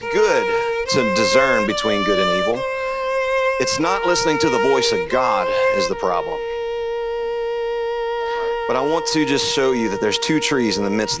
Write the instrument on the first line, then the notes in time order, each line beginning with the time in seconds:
violin
0.01 A#4
0.85 C5
1.68 D5
2.55 C5
3.80 A#4
5.09 C5
5.91 A#4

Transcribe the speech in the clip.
good to discern between good and evil. It's not listening to the voice of God is the problem. But I want to just show you that there's two trees in the midst of